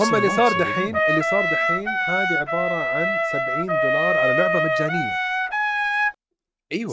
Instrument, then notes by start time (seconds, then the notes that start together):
trumpet
0.00 C#5
0.93 D#5
1.20 E5
1.85 F#5
2.47 E5
3.67 D#5
4.88 F#5
5.50 G#5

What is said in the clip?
هم اللي صار دحين اللي صار دحين هذه عبارة عن 70 دولار على لعبة مجانية. أيوه.